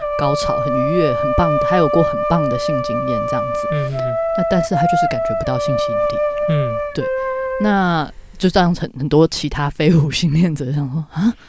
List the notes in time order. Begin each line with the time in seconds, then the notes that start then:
0.00 D5
3.90 E5
4.70 F5
5.08 E5
5.44 D5
6.98 C5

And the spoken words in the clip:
高潮，很愉悦，很棒的，还有过很棒的性经验这样子。嗯嗯嗯。那但是他就是感觉不到性吸引力。嗯，对。那就这样，很很多其他非无性恋者想说啊。